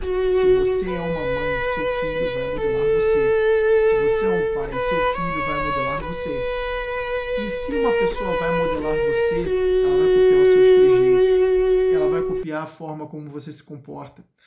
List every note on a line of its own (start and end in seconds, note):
0.02 0.86 F#4
0.86 2.57 B4
2.57 4.71 A4
4.72 5.14 B4
5.14 6.00 C#5
6.00 7.71 B4
7.71 8.14 A#4
8.14 8.78 B4
8.81 9.44 A#4
9.44 12.43 F#4